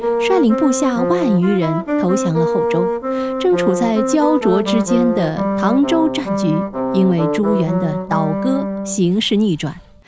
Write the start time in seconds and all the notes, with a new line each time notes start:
0.00 A#3
0.48 C4
0.95 F3
1.41 F4
1.60 E4
1.87 D4
2.07 C4
2.33 A#3
3.01 C4
3.51 F3
3.94 C4
4.19 B3
4.40 A3
4.64 G3
4.85 F3
5.35 G3
5.80 C3
6.24 G3
6.71 C3
7.16 D3
7.42 E3
7.65 F#3
8.08 G3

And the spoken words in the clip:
率领部下万余人投降了后周。正处在焦灼之间的唐州战局，因为朱元的倒戈，形势逆转。